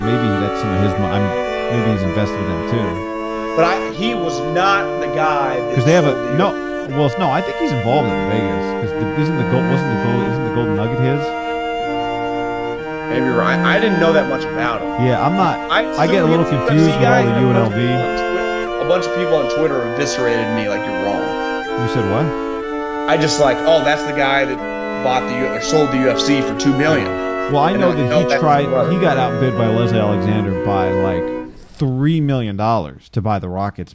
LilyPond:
<<
  \new Staff \with { instrumentName = "violin" } { \time 4/4 \tempo 4 = 61 d''2. cis''4 | d''2. f''4~ | f''4 g''2 f''4~ | f''4 g''2 f''4 |
dis''2 f''4 d''4 | g''2. fis''4~ | fis''4 e''2 fis''8 e''8 | dis''4 cis''2 b'4 | }
  \new Staff \with { instrumentName = "clarinet" } { \time 4/4 a'4 b'2 a'4~ | a'2. d''4 | ais'1~ | ais'1~ |
ais'8 a'8 ais'4 c''4 ais'4 | d''4 c''8 ais'8 a'2~ | a'4 b'4 a'8 g'8 fis'4~ | fis'4 gis'4 fis'8 e'8 dis'4 | }
  \new Staff \with { instrumentName = "saxophone" } { \time 4/4 fis'2 e'2 | f'2. ais'4 | d'4 dis'2. | d'4 dis'2 d'4 |
dis'8 f'8 g'4 f'2~ | f'8 d'8 dis'4 e'4 d'4~ | d'2 cis'2 | b2 ais4 fis4 | }
  \new Staff \with { instrumentName = "cello" } { \time 4/4 d'8 cis'8 b8 a8 gis4 a4 | d2 d'4 ais4 | g4 dis8 f8 g8 dis8 ais4 | ais,4 dis8 f8 g8 dis8 ais4 |
c'4 g4 a4 ais4 | b4 c'4 cis'4 d'4~ | d'4 gis4 a4 ais4 | b4 e4 fis4 b,4 | }
>>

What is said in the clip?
Maybe that's some of his. I'm maybe he's invested in them too But I, he was not the guy that because they have a sold the no. Well, no, I think he's involved in Vegas because the, isn't the gold wasn't the gold isn't the golden nugget his? Maybe you're right. I didn't know that much about him. Yeah, I'm not. I, I, get a little he was a confused with all the and a bunch UNLV. Twi- A bunch of people on Twitter eviscerated me like you're wrong. You said what? I just like, oh, that's the guy that bought the U- or sold the UFC for two million. Oh. Well, I And know that like, he "No, tried. He got outbid by Leslie Alexander by like three million dollars to buy the Rockets